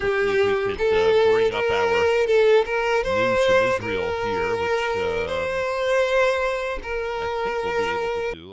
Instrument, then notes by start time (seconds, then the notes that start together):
violin
0.00 G4
0.78 A4
1.51 A#4
2.26 A4
2.65 A#4
3.03 C5
3.80 A#4
5.27 C5
6.83 A#4